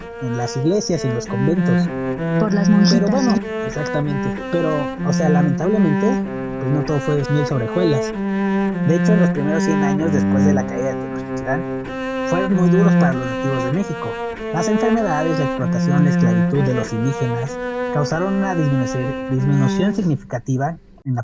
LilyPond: \new Staff \with { instrumentName = "cello" } { \time 4/4 \tempo 4 = 96 ais4. a8 g8 f8 c8 e8 | f4 g8 a8 b8 g8 c'4 | f4 g4 c4 c'8 b8 | a4 g4 f4 g4 |
g,4 c2 c'4 | f4 c'4 ais4 a4 | c'4 f4. g16 a16 ais4 | b4 c'2 g4 | }